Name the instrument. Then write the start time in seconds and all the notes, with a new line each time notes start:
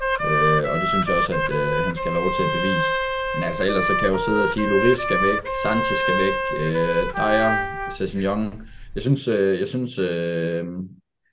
oboe
0.00 C5
0.18 D5
0.63 E5
1.06 D5
1.31 C5
1.50 B4
1.95 C5
3.67 D5
4.12 A#4
4.57 C5
4.97 D5
5.44 C5
6.73 B4
7.13 G4